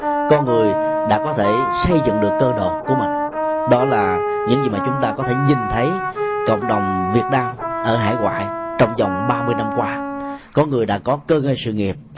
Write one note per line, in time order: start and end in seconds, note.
0.00 0.46 D4
0.46 1.40 D#4
1.43 1.89 F4
1.89 2.83 D#4
2.84 3.32 D4
3.32 3.78 D#4
3.78 4.72 G#4
4.72 5.19 C#4
5.20 6.15 F#4
6.15 6.61 G#4
6.61 7.55 F#4
7.60 8.98 E4
8.98 10.40 C#4